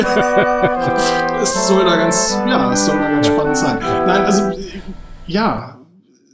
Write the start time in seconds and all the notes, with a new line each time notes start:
0.00 B3 F#4 D5
0.75 E3 G4 C5
1.52 F#3 A3 A4
2.27 G3 B3 B4
2.45 C4
2.67 D4 G4
3.05 D3 A4
3.40 C4 F#4
3.78 E3 B3 E4 G4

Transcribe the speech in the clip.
es soll da ganz, ja, es soll da ganz ja. spannend sein. Ja. Nein, also ja,